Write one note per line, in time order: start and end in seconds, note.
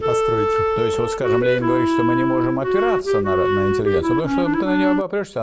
0.00 1.21 A4
1.21 1.41 F#4
1.41 1.60 B4
1.60 2.61 E4
2.61 3.01 F#4
3.03 3.23 G4
3.23 3.83 F#4
3.83 4.01 G4
4.01 4.21 E4
4.23 4.43 C#4
4.43 4.53 D4
4.53 4.63 E4
4.63 5.01 D4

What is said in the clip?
построить. То есть, вот, скажем, Ленин говорит, что мы не можем опираться на, на интеллигенцию, потому что ты на нее обопрешься,